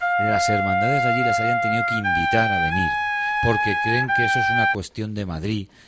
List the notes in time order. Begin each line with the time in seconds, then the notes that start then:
0.00 F5
2.03 G5
2.70 G#5
4.07 G5